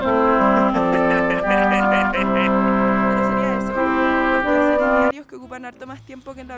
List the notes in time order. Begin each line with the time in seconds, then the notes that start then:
0.00 A3 C4 E4 C5
0.37 G3
0.72 F3 A4 D5
1.41 G3 B3 G4
1.77 F4
2.12 C3 G3 E4 C5
3.73 C4 E4 G4
4.42 B3 D4 D5
4.77 C4 F4